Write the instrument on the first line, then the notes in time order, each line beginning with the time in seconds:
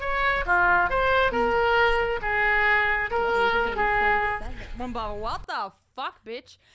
oboe
0.00 C#5
0.45 F4
0.89 C5
1.31 A#4
2.22 G#4
3.10 A#4
3.76 G#4